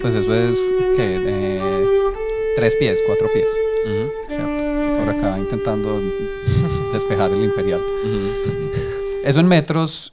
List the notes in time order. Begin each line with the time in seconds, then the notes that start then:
0.00 F#4
1.59 G4
2.14 A4
4.28 D4
5.36 G4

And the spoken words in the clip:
Pues eso es que eh, tres pies, cuatro pies. ¿cierto? Ok. Ahora acá intentando despejar el imperial. Ujú. Eso en metros,